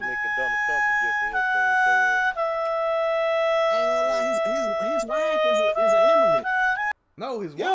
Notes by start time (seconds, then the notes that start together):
0.00 G#5
1.32 F#5
2.35 E5
5.07 D#5
5.74 E5
6.42 F#5
6.76 G#5